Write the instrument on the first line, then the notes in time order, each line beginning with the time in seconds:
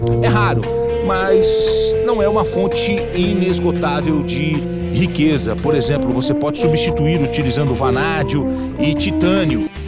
tuba
0.00 A#2
0.62 A#3
1.25 A3
2.52 A#3
3.12 F3
5.64 A#3
5.93 C4
6.23 D4
6.57 A#3
7.80 G3
8.40 C4
8.77 D4
9.06 D#4